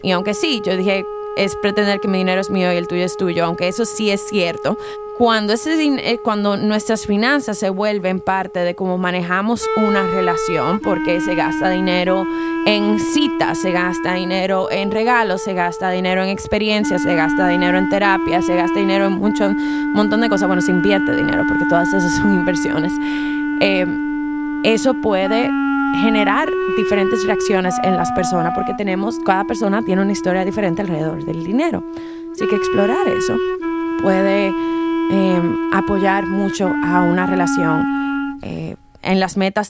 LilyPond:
\new Staff \with { instrumentName = "clarinet" } { \time 4/4 \tempo 4 = 50 gis'1~ | gis'1 | a'4 dis'4 e'2 | a'2 d'4 e'4 |
d'1~ | d'4 cis'4 fis'4 b4 | e'2. fis'4 | e'2~ e'8 d'8 cis'4 | }